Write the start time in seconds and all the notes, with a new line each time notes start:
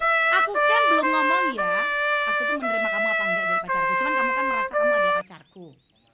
0.00 E5
0.54 D5
1.02 C5
1.57 D5
2.61 E5
3.67 C5
4.72 D5